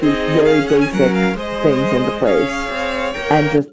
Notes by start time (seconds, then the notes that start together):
0.00 C4 D#4 G#4 D#5
0.45 C#4 F5
0.67 F#5
0.81 G#5
0.92 F#3 A#4 F#5
1.14 F5
1.33 G#3 G#4 C5 D#5
2.23 C#4 C#5 F5
2.69 C4
3.12 A#3 A#4 G5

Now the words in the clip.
these very basic things into place and just